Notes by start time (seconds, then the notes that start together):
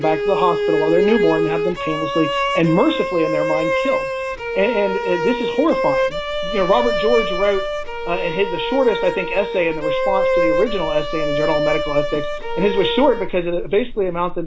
0.00 G#4
1.75 C#5
2.63 C5
4.38 A#4
5.69 C5
6.11 D5
7.86 A#4
9.81 C5
10.66 D5
12.42 A#4